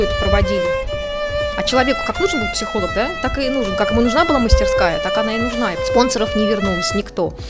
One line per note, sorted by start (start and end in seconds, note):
0.00 0.42 D5
0.42 0.85 C5
0.87 1.70 D5
1.70 2.13 E5
2.13 2.55 F5
2.55 3.40 E5
3.41 4.04 D5
4.04 4.47 E5
4.47 4.89 C5
4.89 5.30 D5
5.30 5.52 E5
5.52 5.73 D5
5.73 6.16 C5
6.17 6.59 D5
6.59 7.01 E5